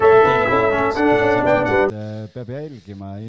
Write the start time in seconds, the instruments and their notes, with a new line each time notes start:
0.00 tuba A3, trombone A4, horn C#5, trumpet E5
0.23 tuba B3, horn B4
0.46 tuba C#4, trombone E4, horn A4
0.70 tuba A3, trombone C#4
0.95 trombone D4, tuba D4, trumpet F#5
1.20 tuba C#4
1.43 tuba B3, horn D5, trumpet G5
1.64 tuba G3, horn B4, trumpet F#5